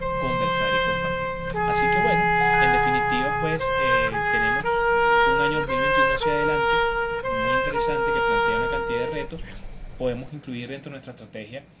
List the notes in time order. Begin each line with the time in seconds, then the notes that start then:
0.00 C5
1.54 G#4
3.59 C5
4.11 G#4
4.63 A#4
5.67 C5
6.20 A#4
7.23 C5
7.73 A#4